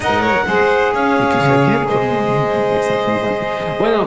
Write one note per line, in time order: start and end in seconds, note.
0.00 0.44 D#4
0.00 0.46 A#4
0.00 0.20 D#5
0.00 0.94 F#5
0.20 0.44 C#5
0.46 0.93 G#3
0.46 4.04 G#4
0.46 0.93 C5
0.93 1.39 C#4
0.93 1.86 C#5
0.93 1.87 F5
1.39 1.86 C#3
1.87 4.04 G#3
1.87 4.04 C5
1.87 4.04 D#5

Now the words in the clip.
se debe de tener. Y que se adquiere con uno mismo. Exacto, Juan. Bueno,